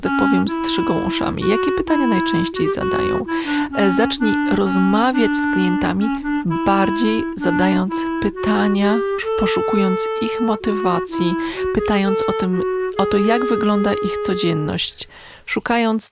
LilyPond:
\new Staff \with { instrumentName = "clarinet" } { \time 4/4 \tempo 4 = 130 cis'4 e'2 fis'4 | e'4. fis'16 g'16 fis'4 e'8 d'8 | cis'4 d'4 cis'4 d'4~ | d'4 cis'8 d'8 e'2 |
d'4 e'4 fis'4 g'4 | a'2. fis'4 | e'4 fis'8 gis'8 a'4 fis'4 | gis'1 | }